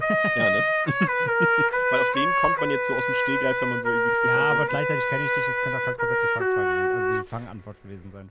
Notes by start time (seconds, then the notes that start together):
0.00 D#5
0.86 C#5
1.07 B4
1.27 A#4
1.71 B4
2.13 C#5
2.57 B4
3.84 A#4
4.68 B4
5.98 A#4
6.40 F#4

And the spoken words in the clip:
Ja, ne? weil auf den kommt man jetzt so aus dem Stehgreif, wenn man so irgendwie Quiz ja, aber gleichzeitig kenne ich dich. Jetzt könnte auch halt komplett die Fangfrage, gewesen- also die Fangantwort gewesen sein.